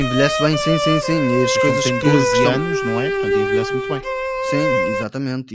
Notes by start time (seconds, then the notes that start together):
0.00 D#5
0.52 D5
1.02 C5
2.02 B4
2.51 G4
4.03 C5